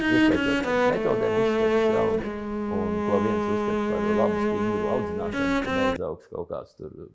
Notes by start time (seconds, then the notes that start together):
0.00 D#4
0.34 C#4
0.64 B3
0.93 A3
2.23 G#3
5.33 C#4
5.65 C4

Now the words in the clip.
ieskaitot par metodēm uzskatus. Ja, un, un ko viens uzskata par labu, stingru audzināšanu, kur neizaugs kaut kāds